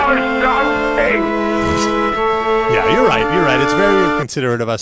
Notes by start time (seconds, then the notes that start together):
0.00 A3 C4 C5 F5
0.56 D4
1.07 G#3 E4 B4 E5
2.13 A3 A4 C#5
3.18 D4 D5 F5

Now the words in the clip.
or something. Yeah, you're right. You're right. It's very inconsiderate of us.